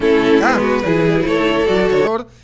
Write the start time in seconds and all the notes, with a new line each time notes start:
0.00 A3 C#4 E4 A4
0.41 G#3 B3 B4
0.60 F#4
0.84 E3 E4 G#4
1.24 A3 A4 C#5
1.66 F#3 F#4 D5
1.90 D3 C#5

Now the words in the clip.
de acá, o sea, viene del, del calor,